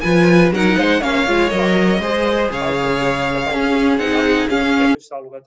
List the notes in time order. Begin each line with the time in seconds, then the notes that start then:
0.00 F3 F4 B4 G#5
0.51 F#3 D#4 A#4 F#5
0.77 G#3 C5
1.00 A#3 C#4 C#5 F5
1.26 G#3 F4
1.49 F#3 A#4 D#5
1.99 G#3 G#4 C5
2.51 C#3 C#5 F5
3.49 C#4 G#4
3.97 C4 D#4 F#5
4.49 C#4 F5